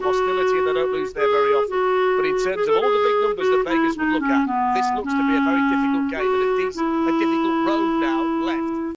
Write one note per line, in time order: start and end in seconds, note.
0.00 1.11 F#4
1.15 1.67 G#4
1.67 2.52 F#4
2.54 2.66 G#4
2.66 2.80 A4
2.80 3.36 G#4
3.36 3.64 F#4
3.66 3.94 E4
3.95 4.19 D#4
4.19 4.46 C#4
4.46 5.02 B3
5.02 6.15 C#4
6.15 6.71 F#4
6.74 8.95 E4